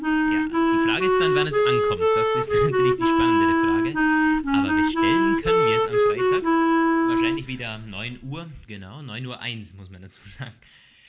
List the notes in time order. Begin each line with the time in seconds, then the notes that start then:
0.00 D#4
0.49 E4
0.96 F#4
1.50 G#4
1.97 A4
2.47 G#4
2.69 F#4
2.98 E4
3.91 D#4
4.42 C#4
4.65 D#4
4.92 E4
5.42 A4
5.89 G#4
6.15 F#4
6.41 E4